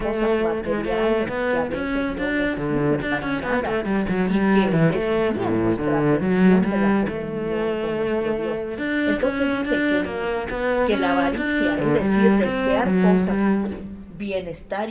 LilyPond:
\new Staff \with { instrumentName = "cello" } { \time 4/4 \tempo 4 = 140 a4. gis8 a4 b4 | cis'4 d'4 d4 d'8 cis'8 | b8 a8 g8 fis8 g4 e8 a8~ | a8 a,4 d4 fis4 g8~ |
g8 a2.~ a8~ | a8 d'4 cis'4 d'4 ais8~ | ais8 b4 cis'4 d'4 d8 | g4 c'4 fis4 g4 | }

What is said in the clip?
cosas materiales que a veces no nos sirven para nada y que desvían nuestra atención de la comunión con nuestro Dios. Entonces dice que, que la avaricia, es decir, desear cosas, bienestar